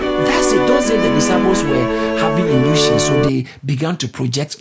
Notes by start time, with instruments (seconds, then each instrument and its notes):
0.00 cello B3, viola D4, violin F#4 D5
0.83 cello G#3, viola B3, violin E4
1.64 cello A3, viola A3, violin C#5
2.49 cello D3, violin F#4 D5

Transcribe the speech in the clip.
That's it. Don't say the disciples were having illusions, so they began to project.